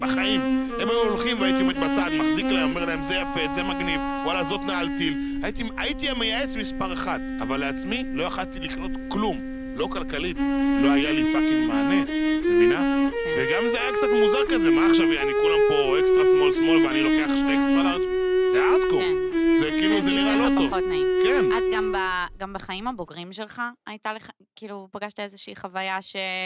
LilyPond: \new Staff \with { instrumentName = "viola" } { \time 4/4 \tempo 4 = 87 c'4 ais4 c'8 cis'8 dis'8 c'8 | cis'1 | c'1~ | c'2. cis'4 |
dis'4 cis'8 dis'8 f'8 cis'8 ais'4 | gis'4 e'4 gis'4 fis'4 | e'8 dis'8 cis'4 fis'2 | e'8 dis'8 cis'4 fis'2 | }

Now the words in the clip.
בחיים. הם היו הולכים והייתי עומד בצד, מחזיק להם, אומר להם, זה יפה, זה מגניב, וואלה, זאת נעל טיל. הייתי, הייתי המייעץ מספר אחת, אבל לעצמי לא יכלתי לקנות כלום. לא כלכלית. לא היה לי fucking מענה, מבינה? כן. וגם זה היה קצת מוזר כזה, מה עכשיו, אני כולם פה extra small small ואני לוקח שתי extra large? זה הארדקור. כן. זה כאילו, זה נראה לא הרגיש לך טוב. פחות נעים. כן. את גם, ב, גם בחיים הבוגרים שלך, הייתה לך, כאילו, פגשת איזושהי חוויה